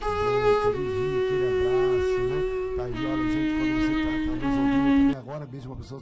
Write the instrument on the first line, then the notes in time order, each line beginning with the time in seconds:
viola
0.01 G#4
0.73 F#4
2.93 D#4
4.41 C#4